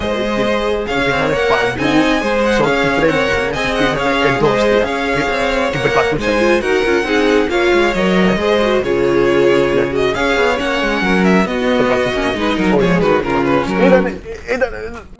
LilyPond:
<<
  \new Staff \with { instrumentName = "violin" } { \time 4/4 \tempo 4 = 136 dis''2 f''4 fis''4 | gis''4. fis''8 f''4 fis''4 | gis''8 fis''8 f''4 dis''4 f''4~ | f''4 fis''4 gis''4 fis''4~ |
fis''4 f''4 dis''2 | cis''2~ cis''8 dis''8 f''4 | fis''4. e''8 dis''2~ | dis''4 cis''8 b'8 ais'8 b'8 ais'4 | }
  \new Staff \with { instrumentName = "violin" } { \time 4/4 c''2 cis''2 | dis''4 c''4 cis''2 | dis''4 cis''4 c''4 cis''4~ | cis''2 c''4 ais'4 |
gis'4 cis''2 c''4 | gis'2. cis''4~ | cis''4 ais'4 fis'2 | b'8 ais'8 gis'8 fis'8 f'4 fis'4 | }
  \new Staff \with { instrumentName = "viola" } { \time 4/4 gis'2. ais'4 | dis'4 gis'2 ais'4 | gis'1~ | gis'4 ais'4 dis'8 f'8 fis'8 f'8 |
dis'4 f'4 ais'4 gis'8 fis'8 | f'2~ f'8 fis'8 gis'4 | cis'2 b4. cis'8 | dis'4 gis4 cis'2 | }
  \new Staff \with { instrumentName = "cello" } { \time 4/4 gis2 cis'8 c'8 ais4 | c'4 gis4 cis'4 c'8 ais8 | c'4 cis'4 gis4 cis'4 | c'4 ais4 gis4 dis'8 cis'8 |
c'4 ais8 gis8 fis4 gis4 | cis2. cis'8 b8 | ais8 gis8 fis4 b4. ais8 | gis8 fis8 f8 dis8 cis4 fis4 | }
>>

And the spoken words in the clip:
Δηλαδή και υπήρχαν παντού, σε ό,τι frame της ταινίας υπήρχαν εντόστια και, και περπατούσαν. Δεν το είσαι. Ε, Δεν το είσαι, περπατούσα. ναι, Είχαν πόδια. περπατούσαν, ναι. Όλα. Είσαι περπατούσα. Ήταν, ήταν,